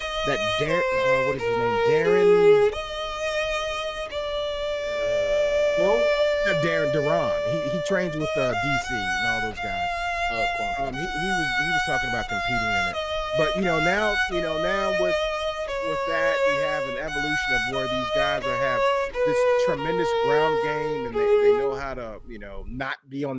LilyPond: \new Staff \with { instrumentName = "violin" } { \time 4/4 \tempo 4 = 88 dis''4 c''4 ais'4 gis'4 | dis''2 d''2~ | d''1 | dis''8 f''8 fis''4 f''2 |
fis''2 f''4 dis''4 | f''8 fis''8 dis''2 cis''4~ | cis''4 fis''4 dis''4 cis''4 | b'4 ais'2 gis'4 | }